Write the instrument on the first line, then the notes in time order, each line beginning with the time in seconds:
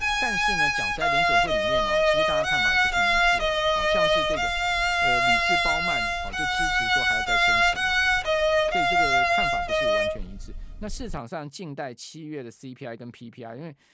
violin
0.00 G#5
1.00 F5
1.47 D#5
2.43 F#5
2.91 F5
3.39 D#5
4.36 F5
6.32 F#5
7.26 F5
7.75 F#5
8.25 D#5
8.71 F5
9.68 D#5